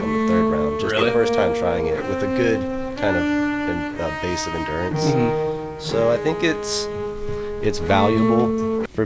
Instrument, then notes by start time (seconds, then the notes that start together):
double bass
0.00 A3
1.00 A#3
2.00 C4
2.96 D4
3.95 D#4
4.92 D#3
5.91 G#3
7.87 A3